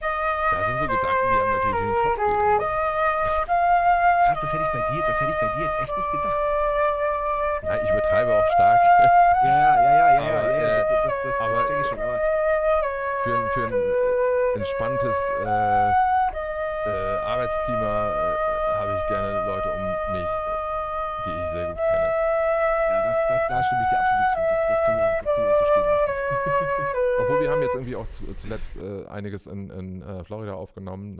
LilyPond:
\new Staff \with { instrumentName = "flute" } { \time 4/4 \tempo 4 = 69 dis''4 c''4 ais'8 gis'8 dis''4 | f''4 dis''4.~ dis''16 d''4~ d''16~ | d''8. dis''4 f''4 fis''8 f''8 dis''16~ | dis''8. cis''4 dis''4 cis''4 b'16~ |
b'8. cis''4 fis''4 dis''4~ dis''16~ | dis''1~ | dis''4 e''2 fis''4 | e''4 d''4 cis''4 b'4 | }